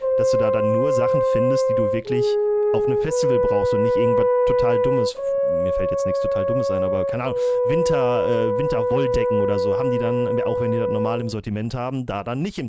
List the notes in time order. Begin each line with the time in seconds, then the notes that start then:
0.00 C5
2.05 G#4
3.07 B4
5.15 C#5
7.22 B4